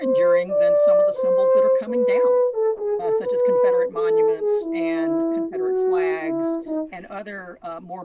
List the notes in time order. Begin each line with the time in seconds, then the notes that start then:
0.00 C5
0.48 D5
1.15 C5
1.86 B4
2.53 A4
2.77 G#4
3.01 A4
3.22 B4
3.93 A4
4.38 G#4
4.61 E4
5.51 F#4
6.19 E4
6.66 D#4